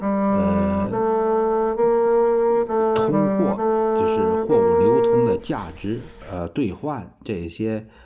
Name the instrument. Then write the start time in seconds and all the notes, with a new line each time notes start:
bassoon
0.00 G3
0.90 A3
1.76 A#3
2.67 A3
3.11 G3
3.56 A3
4.48 A#3